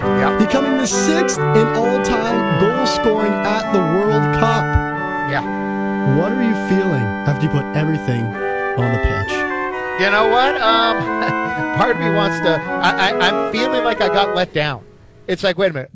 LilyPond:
<<
  \new Staff \with { instrumentName = "clarinet" } { \time 4/4 \tempo 4 = 133 g'4 d''4 b'4 a'4 | b'4 cis''4 d''4 e''4~ | e''4 fis''2 a''4 | g''1~ |
g''2.~ g''8 a''8~ | a''4. ais''4 g''4.~ | g''8 fis''2 gis''4. | fis''4 e''4 dis''4 e''8 dis''8 | }
  \new Staff \with { instrumentName = "trumpet" } { \time 4/4 d'2 g'4 fis'4 | g'4 a'2 b'4 | a'1 | b'1~ |
b'2~ b'8 d''4 e''8~ | e''8 d''8 c''8 b'2 e''8 | d''8 c''4 b'2~ b'8~ | b'8 ais'8 gis'4 fis'8 gis'16 ais'16 b'4 | }
  \new Staff \with { instrumentName = "saxophone" } { \time 4/4 b4 a4 b8 c'8 d'4~ | d'4 e'4 d'2 | cis'4 d'2.~ | d'1~ |
d'2~ d'8 g'4.~ | g'8 fis'2 g'8 fis'8 e'8~ | e'4. dis'4 e'4 dis'8 | cis'4 b8 cis'8 dis'4 gis'4 | }
  \new Staff \with { instrumentName = "double bass" } { \time 4/4 g4 fis4 g4 d4 | g8 fis8 g8 e8 fis4 g4 | a4 d2 fis4 | g1~ |
g2~ g8 b4 c'8~ | c'8 d'4 dis'4 e'4 c'8 | b8 a4 b4 e4. | fis4 gis8 ais8 b8 ais8 gis8 fis8 | }
>>